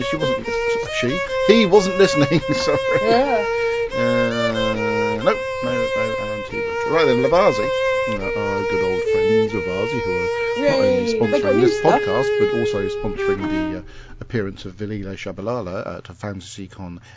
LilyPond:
\new Staff \with { instrumentName = "violin" } { \time 4/4 \tempo 4 = 139 cis''8 c''8 ais'4 dis''8 cis''8 c''4 | cis''4. c''2 ais'8~ | ais'4 c''4 d''8 c''8 ais'4 | c''2. ais'4~ |
ais'4 c''2 ais'4~ | ais'4 a'4 ais'2~ | ais'2 gis'8 g'8 gis'4~ | gis'2~ gis'8 g'8 dis'4 | }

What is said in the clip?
She wasn't. She. He wasn't listening. Sorry. yeah. Uh, no, no, no, Alan T. Butcher. Right then, Lavazzi, uh, our good old friends of Vazi, who are not only Yay, they got sponsoring this stuff. podcast, but also sponsoring the uh, appearance of Vilile Shabalala at FantasyCon